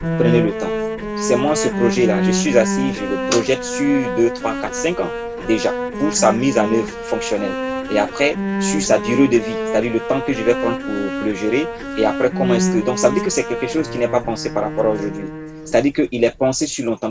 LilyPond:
\new Staff \with { instrumentName = "cello" } { \time 4/4 \tempo 4 = 122 e4 a4 gis4 a8 g8 | fis4 g4 c'4 b4~ | b4 cis'8 b8 ais4 b4 | gis8 g8 gis4 ais4 c'4 |
cis'8 ais8 g4 gis4 a4 | ais4 c'4 cis'4 ais4 | cis'4 fis4 gis4 ais4 | ais,4 dis2. | }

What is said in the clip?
prenez le temps. Tu sais, moi, ce projet-là, je suis assis, je le projette sur 2, 3, 4, 5 ans déjà pour sa mise en œuvre fonctionnelle. Et après, sur sa durée de vie, c'est-à-dire le temps que je vais prendre pour, le gérer. Et après, comment est-ce que... Donc, ça veut dire que c'est quelque chose qui n'est pas pensé par rapport à aujourd'hui. C'est-à-dire qu'il est pensé sur longtemps.